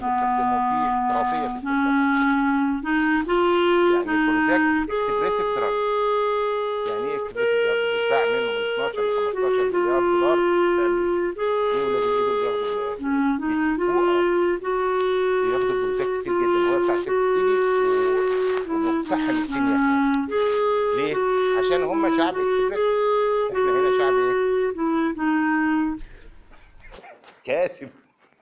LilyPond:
\new Staff \with { instrumentName = "clarinet" } { \time 4/4 \tempo 4 = 74 b2 cis'4. dis'8 | f'4 dis'4 gis'2~ | gis'4 ais'2 gis'8 fis'8 | f'2 gis'2 |
cis'8 dis'8 f'4 fis'2 | f'4 fis'2 e'8 dis'8 | cis'4 gis'4 fis'4 e'8 fis'8 | gis'4 fis'4. e'8 dis'4 | }